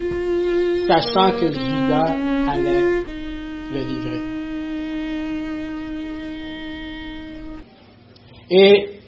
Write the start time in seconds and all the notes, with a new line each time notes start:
0.00 F4
1.02 A#3
1.53 C4
2.05 C#4
2.53 F4
3.06 D#4